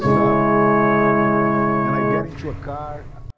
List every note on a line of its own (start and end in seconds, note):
0.00 2.31 C#3
0.00 2.28 G#3
0.00 2.29 E4
0.00 2.26 C#5